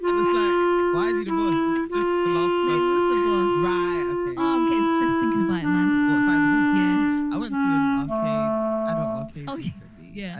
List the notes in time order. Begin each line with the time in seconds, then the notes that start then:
0.00 F4
1.25 E4
1.89 F4
4.35 E4
5.60 D4
7.48 C#4
8.06 A3